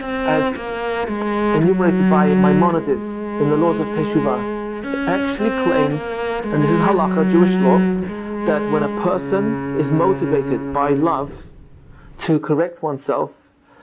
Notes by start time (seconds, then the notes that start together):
0.00 C4
0.55 A#3
1.08 G#3
1.62 F#3
2.70 G#3
4.83 C#4
5.38 C4
5.90 A#3
6.43 G#3
6.95 F#3
8.07 G#3
9.12 C#3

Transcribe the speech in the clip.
as enumerated by Maimonides in the laws of Teshuvah. It actually claims, and this is halacha, Jewish law, that when a person is motivated by love to correct oneself,